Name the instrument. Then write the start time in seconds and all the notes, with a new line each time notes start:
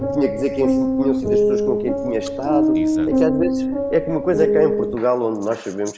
tuba
0.00 C#4
0.61 C4
1.24 G#3
1.86 C#4
2.45 D#4
3.10 C4
3.72 C#4
4.32 G#3